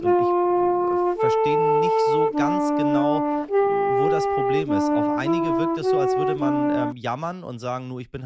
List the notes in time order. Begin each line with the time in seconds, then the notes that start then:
0.00 F4
1.15 A4
2.30 D4
3.48 G4
4.64 D4
5.21 E4
5.78 F#4
6.36 D4